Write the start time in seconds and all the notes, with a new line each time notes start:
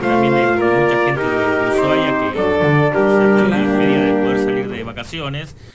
0.00 A3 F4 C5 F5
0.56 A#3 A#4 D5
1.14 D#4 G4 A#4
1.76 C4 C5
2.33 F#3 D4 A4 D5
2.62 D3
2.93 G3 G4 A#4
3.50 A#3 D4 G4